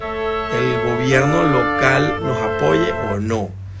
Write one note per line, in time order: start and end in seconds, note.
0.00 1.10 A3
0.00 3.16 A4
0.00 1.10 C#5
0.00 1.09 E5
1.09 2.19 D4
1.09 2.21 D5
1.09 2.19 F5
2.19 3.15 A3
2.19 3.16 C5
2.19 3.16 E5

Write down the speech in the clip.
el gobierno local nos apoye o no.